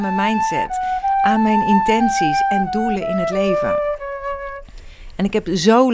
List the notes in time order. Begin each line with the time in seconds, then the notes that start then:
0.00 A5
0.67 F#5
1.01 G5
1.34 A5
1.99 G5
2.64 F#5
3.00 E5
3.31 D5
3.98 C#5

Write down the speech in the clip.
mijn mindset, aan mijn intenties en doelen in het leven. En ik heb zo